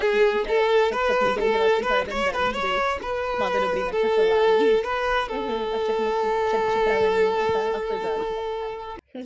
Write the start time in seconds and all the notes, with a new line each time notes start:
0.00 G#4
0.47 A4
0.91 B4
1.40 A4
1.82 B4
2.10 C#5
2.32 B4
2.53 C#5
3.02 B4
3.91 A4
4.84 B4
5.28 A4